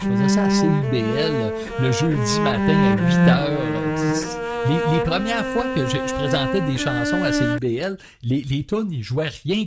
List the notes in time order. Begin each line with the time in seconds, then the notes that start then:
0.01 G3
0.82 A3
1.67 A#3
2.14 G#3
2.55 G3
2.99 F3
3.38 D#3
4.23 A#3
5.06 C4
6.76 D4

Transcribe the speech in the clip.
Je faisais ça à CIBL euh, le jeudi matin à 8 heures. euh, Les, premières fois que je, présentais des chansons à CIBL, les, les ils jouaient rien